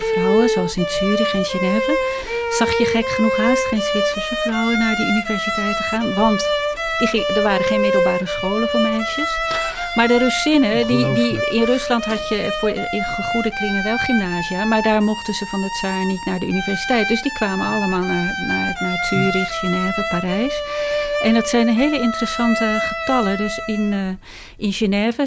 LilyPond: \new Staff \with { instrumentName = "violin" } { \time 4/4 \tempo 4 = 80 a'4 d''4 c''4 ais'4 | c''4 d''8 dis''8 f''4 e''4 | d''4 e''8 d''8 c''4 d''4 | e''4 f''4 d''2 |
dis''4 f''4 g''4 a''4 | ais''2 g''4 a''4 | g''4 f''4 e''4 d''4~ | d''4 e''2. | }